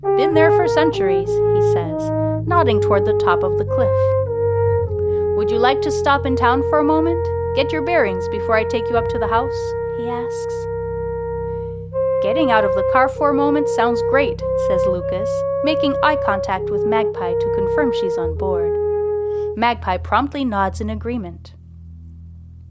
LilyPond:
\new Staff \with { instrumentName = "horn" } { \time 4/4 \tempo 4 = 98 g'8 gis'8 ais'8 g'8 gis'4 dis'4 | gis'2 c''4 ais'4 | gis'2 ais'2~ | ais'1~ |
ais'2.~ ais'8 c''8~ | c''4. ais'2 c''8~ | c''8 cis''2~ cis''8 gis'4 | ais'2 gis'2 | }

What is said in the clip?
Been there for centuries, he says nodding toward the top of the cliff. Would you like to stop in town for a moment? Get your bearings before I take you up to the house? he asks. Getting out of the car for a moment sounds great, says Lucas, making eye contact with Magpie to confirm she's on board. Magpie promptly nods in agreement.